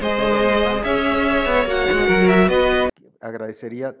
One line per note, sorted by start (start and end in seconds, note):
0.00 0.83 G#3
0.00 1.66 G#4
0.00 0.83 C5
0.00 0.83 D#5
0.83 1.45 C#4
0.83 2.06 C#5
0.83 1.66 E5
1.45 1.65 B3
1.65 1.86 A#3
1.65 2.90 F#4
1.65 2.28 F#5
1.91 2.08 G#3
2.06 2.48 F#3
2.06 2.47 A#4
2.28 2.48 E5
2.48 2.89 B3
2.48 2.89 B4
2.48 2.89 D#5